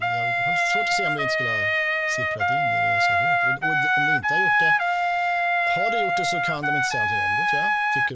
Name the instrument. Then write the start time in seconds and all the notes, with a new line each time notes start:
trumpet
0.01 F5
1.18 D#5
2.39 F5
3.61 F#5
4.22 G#5
4.79 F5
6.62 F#5
6.90 G#5